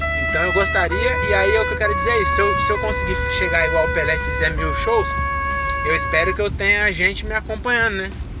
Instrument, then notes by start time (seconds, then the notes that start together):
trumpet
0.00 E5
0.89 B4
1.83 C#5
2.74 B4
4.56 C#5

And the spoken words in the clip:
Então eu gostaria, e aí é o que eu quero dizer é isso: se eu, se eu conseguir chegar igual o Pelé e fizer mil shows, eu espero que eu tenha gente me acompanhando, né?